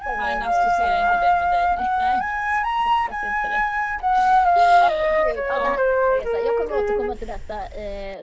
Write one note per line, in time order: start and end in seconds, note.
0.00 0.44 G#5
0.44 1.76 F5
1.76 2.20 F#5
2.20 2.63 G#5
2.63 3.08 A#5
3.10 3.99 G#5
4.00 4.44 F#5
4.44 4.88 F5
4.88 5.33 D#5
5.35 5.76 C#5
5.76 6.21 C5
6.24 6.68 A#4
6.70 7.14 G#4